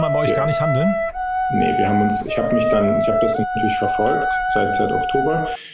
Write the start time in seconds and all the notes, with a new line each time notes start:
0.00 E5
1.12 F#5
2.26 D#5
2.81 E5
3.34 F#5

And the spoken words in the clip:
man bei euch wir, gar nicht handeln? Nee, wir haben uns, ich habe mich dann, ich habe das natürlich verfolgt seit, seit Oktober